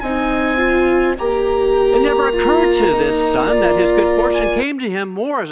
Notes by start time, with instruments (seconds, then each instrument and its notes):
0.00 bassoon C4, viola D#4, horn D#5, oboe G#5
0.57 viola F4
1.18 bassoon A#3, viola G4, oboe A#5
2.32 viola F4
2.92 viola D#4
3.46 viola F4, horn D5
4.33 oboe G#5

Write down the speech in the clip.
It never occurred to this son that his good fortune came to him more as